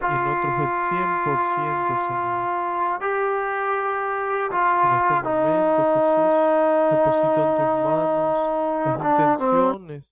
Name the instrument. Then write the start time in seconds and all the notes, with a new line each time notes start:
trombone
0.01 F4
3.00 G4
4.51 F4
5.24 D#4
9.02 D4
9.39 C4